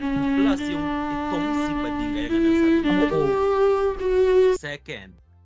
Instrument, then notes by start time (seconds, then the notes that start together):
viola
0.00 C#4
0.58 D4
2.29 E4
2.83 D4
3.10 G4
4.00 F#4